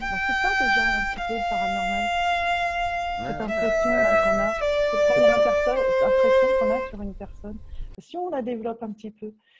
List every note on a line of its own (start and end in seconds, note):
0.00 1.15 G5
1.17 3.47 F5
3.47 4.60 E5
4.60 5.75 D5
5.75 6.91 C5